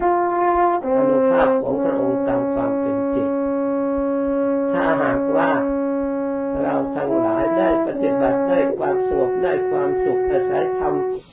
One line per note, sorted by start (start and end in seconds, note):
0.00 0.81 F4
0.81 1.65 C4
1.67 7.06 C#4
7.06 7.89 E4
7.92 8.75 C#4
8.76 11.22 F#4